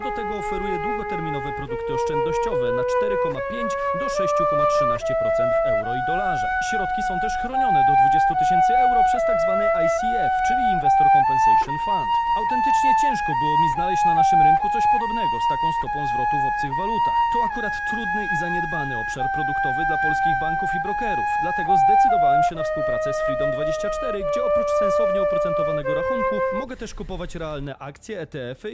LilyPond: \new Staff \with { instrumentName = "flute" } { \time 4/4 \tempo 4 = 72 gis'2 ais'4 b'4 | cis''4 d''4 e''4 fis''4~ | fis''4 g''4 fis''4 e''4 | fis''4 g''8 a''8 ais''4 a''8. gis''16 |
ais''8 gis''8 g''8 gis''8 ais''4 gis''4 | ais''4 gis''2 g''4~ | g''4 gis''4 g''8 f''8 dis''4~ | dis''4 d''2 c''4 | }